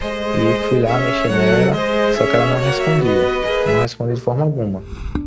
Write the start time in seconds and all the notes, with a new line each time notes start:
0.00 G#3 G#4 C5 D#5
0.85 C#4 C#5 E5
1.29 F#3 A4 F#5
1.72 G#3 G#4 C5 D#5
2.14 C#4 C#5 E5
2.58 A#3 F#4 F#5
2.79 E5
2.99 B3 D#5
3.05 B4
3.44 A#3 G#4
3.66 G#3 E5